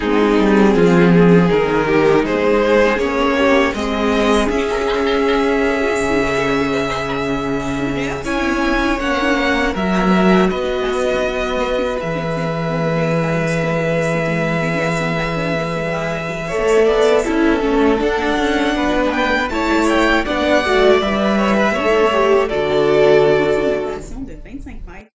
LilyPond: <<
  \new Staff \with { instrumentName = "violin" } { \time 4/4 \tempo 4 = 80 gis'2 ais'4 c''4 | cis''4 dis''4 e''2~ | e''2. gis''4 | fis''4 e''4 dis''2 |
e''1~ | e''1 | fis''4. g''8 a''8 g''8 fis''4 | e''2 d''2 | }
  \new Staff \with { instrumentName = "violin" } { \time 4/4 dis'4 f'8 gis'4 g'8 gis'4~ | gis'8 g'8 gis'2.~ | gis'2. cis''4~ | cis''4 ais'4 b'2~ |
b'1~ | b'2 cis''8 d''8 a'4~ | a'4 b'4 cis''4 d''4~ | d''8 cis''16 b'16 cis''4 a'2 | }
  \new Staff \with { instrumentName = "viola" } { \time 4/4 c'2 dis'2 | cis'4 c'4 cis'2~ | cis'2. e'4 | cis'4 fis'2. |
gis'1~ | gis'2 a'4 e'8 cis'8 | d'2 e'4 d'8 fis'8 | b'4 a'8 g'8 fis'2 | }
  \new Staff \with { instrumentName = "cello" } { \time 4/4 gis8 g8 f4 dis4 gis4 | ais4 gis4 cis'2 | cis2. cis'4 | ais4 fis4 b2 |
e1~ | e2 a8 b8 cis'8 a8 | d'8 cis'8 b4 a4 b8 a8 | g4 a4 d2 | }
>>